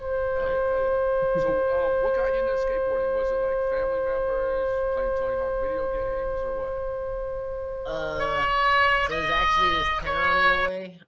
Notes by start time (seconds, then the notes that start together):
0.00 C5
8.18 C#5
9.10 D#5
10.05 C#5